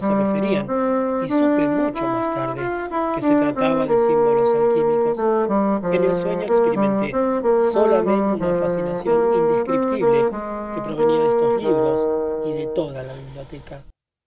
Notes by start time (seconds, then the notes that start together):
0.00 G3
0.67 C4
1.28 D4
1.93 E4
2.56 F4
2.90 E4
3.21 D4
3.55 C4
3.87 A#3
5.16 A3
5.48 G3
5.82 F3
6.47 A#3
6.74 G3
7.11 C4
7.42 A#3
7.72 A3
8.04 G3
8.39 F3
9.04 A#3
9.66 C4
10.00 A#3
10.30 G#3
10.96 A#3
11.61 D#3